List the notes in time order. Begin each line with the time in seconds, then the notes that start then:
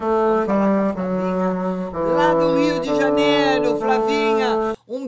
0.00 A3
0.46 G3
0.95 F#3
1.92 E3
2.85 D3
3.79 A3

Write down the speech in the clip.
Vamos falar com a Flavinha, lá do Rio de Janeiro. Flavinha, um